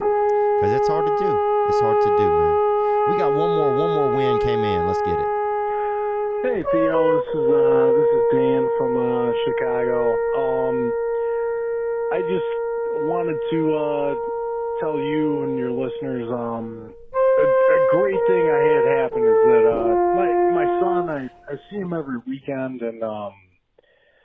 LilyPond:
\new Staff \with { instrumentName = "horn" } { \time 4/4 \tempo 4 = 91 gis'1~ | gis'1~ | gis'2 cis''8 b'8 ais'4~ | ais'1~ |
ais'1~ | ais'1~ | ais'2 c''4. ais'8~ | ais'4 a'4 f'2 | }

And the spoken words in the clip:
because it's hard to do. It's hard to do, man. We got one more. One more win came in. Let's get it. Hey Theo, this is uh this is Dan from uh Chicago. Um I just wanted to uh tell you and your listeners um a, a great thing I had happen is that uh my my son I I see him every weekend and um